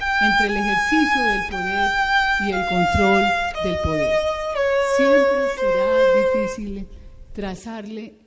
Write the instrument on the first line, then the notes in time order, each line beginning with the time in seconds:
violin
0.00 G5
0.48 G#5
1.51 G5
2.51 F5
3.54 D#5
4.55 C#5
5.56 C5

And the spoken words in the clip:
entre el ejercicio del poder y el control del poder. Siempre será difícil trazarle